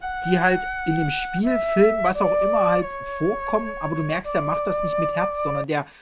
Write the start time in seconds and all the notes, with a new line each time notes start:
0.00 F#5
1.42 E5
2.14 D5
2.81 C#5
4.24 D5